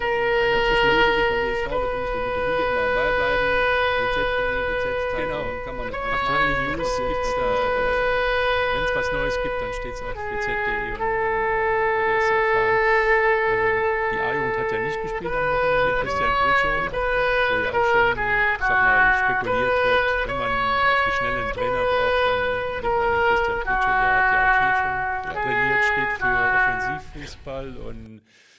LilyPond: \new Staff \with { instrumentName = "oboe" } { \time 4/4 \tempo 4 = 71 ais'2 b'2~ | b'2. cis''4 | b'1 | gis'4 a'2.~ |
a'2 b'4 cis''4 | b'4 ais'8 gis'8 fis'4 b'4 | cis''4. b'4. ais'4 | fis'2 gis'4 fis'4 | }